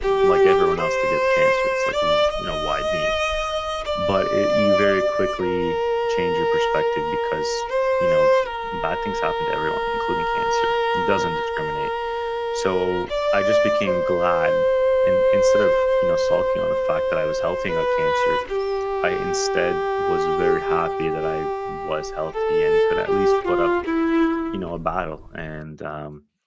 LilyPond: \new Staff \with { instrumentName = "violin" } { \time 4/4 \tempo 4 = 78 g'4 c''4. d''8 dis''4~ | dis''4 d''2 ais'4~ | ais'2 c''4 ais'4~ | ais'1~ |
ais'4 d''4 c''2~ | c''2. b'4 | g'1~ | g'4 a'4 g'8 f'8 e'4 | }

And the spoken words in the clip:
like everyone else that gets cancer. It's like, well, you know, why me? But it, you very quickly change your perspective because you know bad things happen to everyone, including cancer. It doesn't yeah. discriminate. so I just became glad, and instead of you know sulking on the fact that I was healthy and got cancer, I instead was very happy that I was healthy and could at least put up, you know, a battle. And um,